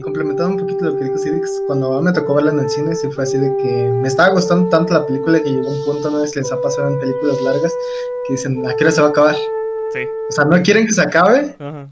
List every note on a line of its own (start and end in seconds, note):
0.00 2.12 G4
2.12 3.16 A4
3.16 4.23 G4
4.24 6.38 A4
6.40 8.54 B4
8.54 10.68 A4